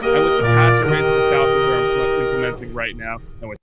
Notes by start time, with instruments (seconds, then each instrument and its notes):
0.00 double bass A#3, horn G4, clarinet A#4, oboe D#5
0.41 double bass A#2, horn F4, oboe D5
0.84 double bass D#3, horn G4, oboe D#5